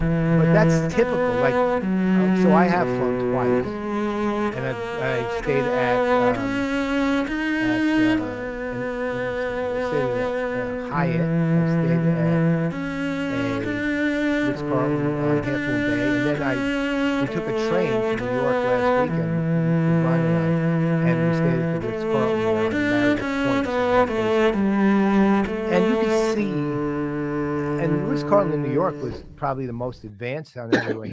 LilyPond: \new Staff \with { instrumentName = "cello" } { \time 4/4 \tempo 4 = 66 e4 b4 fis4 b,4 | gis4 ais4 b4 cis'4 | dis'4 b2. | e2 cis'4 d'4 |
d4 d'4 cis'4 a4 | b4 e2. | a4 d'8 cis'8 b8 a8 g4 | a4 d2. | }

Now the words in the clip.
but that's typical like uh, so i have flown twice and i've i stayed at um at uh and what did i stay at? I stayed at a, hyatt. I stayed at a ritz-carlton on half moon bay and then i we took a train to new york last weekend yvonne and i and we stayed at the ritz-carlton there on marriott points i had basically. And you could see and Ritz Carlton in New York was probably the most advanced on how they were